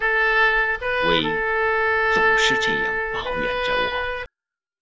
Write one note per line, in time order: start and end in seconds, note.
0.00 0.78 A4
0.81 1.22 B4
1.23 3.24 A4
3.24 4.26 B4